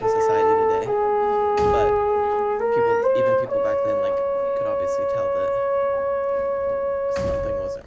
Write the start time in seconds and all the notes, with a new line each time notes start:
0.01 A4
0.86 G#4
2.60 A#4
3.02 C5
3.48 C#5